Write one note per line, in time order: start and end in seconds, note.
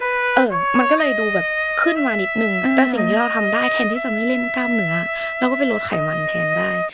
0.00 0.47 B4
0.50 0.97 C#5
0.97 1.96 D#5
1.96 2.94 E5
2.96 3.94 D#5
3.94 5.91 E5
5.91 6.89 D#5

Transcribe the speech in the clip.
เออ มันก็เลยดูแบบขึ้นมานิดนึงอ่าแต่สิ่งที่เราทำได้แทนที่จะไม่เล่นกล้ามเนื้อเราก็ไปลดไขมันแทนได้